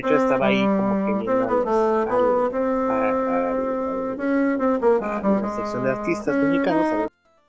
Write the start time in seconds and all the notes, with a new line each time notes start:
0.02 C4
0.41 G3
1.26 C4
1.47 B3
1.65 A3
2.08 B3
2.51 C4
4.17 C#4
4.58 C4
4.80 A#3
5.00 G#3
5.22 G3
5.41 G#3
6.25 C#4
6.69 D#4